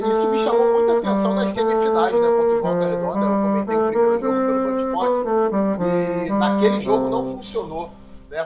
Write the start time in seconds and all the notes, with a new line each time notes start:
0.00 A3
0.49 A#3
1.03 G3
1.54 A3
2.10 A#3
2.62 F3
3.13 G3
3.66 A3
3.93 A#3
4.20 C4
4.98 B3
5.24 A3
5.51 G3
5.77 F3
6.28 G3
6.83 C3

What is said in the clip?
isso me chamou muita atenção nas semifinais, né? Contra o Volta Redonda. Eu comentei o primeiro jogo pelo Band Esportes e naquele jogo não funcionou. Né?